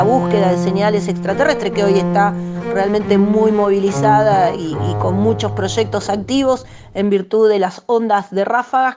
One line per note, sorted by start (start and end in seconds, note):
0.00 1.29 F3
1.32 1.73 A#3
1.73 2.60 F3
2.61 2.80 A#3
2.80 3.02 G#3
3.03 3.46 G3
3.46 3.89 G#3
3.91 4.31 C#3
4.31 4.74 D#3
4.75 6.04 G#2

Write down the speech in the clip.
búsqueda de señales extraterrestres, que hoy está realmente muy movilizada y, con muchos proyectos activos en virtud de las ondas de ráfagas